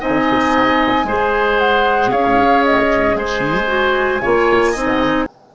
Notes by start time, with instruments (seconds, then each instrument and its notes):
0.00 bassoon C4, clarinet D#4, oboe D#5, flute G#5
1.04 bassoon G#3, clarinet G#4, oboe C5
1.59 flute F#5
2.11 bassoon C#4, oboe C#5, flute F5
2.64 flute D#5
3.15 bassoon G#3, oboe C5, flute G#5
3.67 clarinet F#4
4.21 bassoon A#3, clarinet F4, oboe C#5
4.71 bassoon C4, clarinet D#4, oboe D#5